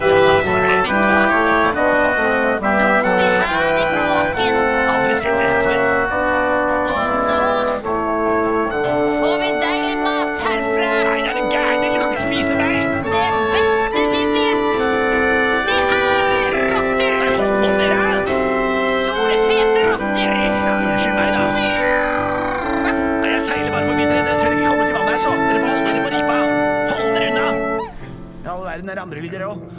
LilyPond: <<
  \new Staff \with { instrumentName = "trumpet" } { \time 4/4 \tempo 4 = 69 e''4 b'8 cis''8 dis''4 e''8 fis''8 | g''4 fis''4 e''4 d''4~ | d''4 cis''4 fis''2 | e''4 fis''4 e''4 a''4 |
b''4 fis''4 g''4 e''4 | d''4 e''4 fis''4 g''4~ | g''2. fis''4 | a''4. g''8 fis''4 e''4 | }
  \new Staff \with { instrumentName = "oboe" } { \time 4/4 b'8 a'8 g'4 fis'4 g'8 a'8 | b'4 a'4 g'8 fis'4. | e'4 a'2.~ | a'2. cis''4 |
d''2.~ d''8 c''8 | b'4 c''2 b'4~ | b'2 a'2~ | a'1 | }
  \new Staff \with { instrumentName = "horn" } { \time 4/4 g'8 fis'8 e'4 d'8 c'8 b4 | e'8 d'8 c'4 cis'4 d'4 | b4 e'4 d'2 | cis'4 d'4 e'4 a'4~ |
a'2 g'2~ | g'2 a'4 d'4~ | d'2 e'4 d'4~ | d'4 e'4 d'4 cis'4 | }
  \new Staff \with { instrumentName = "bassoon" } { \time 4/4 e8 fis8 g8 a8 b8 a8 g8 fis8 | e4 a4 ais4 b4 | gis4 a4 d4 d'4 | a4 b4 cis'4 a4 |
d'4 c'4 b4 c'4 | g4 c'4 a4 g4~ | g4 b4 cis'4 d'4~ | d'4 cis'4 d'4 a4 | }
>>